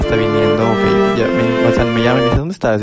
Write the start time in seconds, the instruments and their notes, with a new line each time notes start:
0.00 cello D3, viola A3, violin F4 D5
0.59 cello G3, viola A#3, violin G4 E5
1.16 cello A3, viola C4, violin F4 C5
1.77 viola A#3, cello A#3, violin D5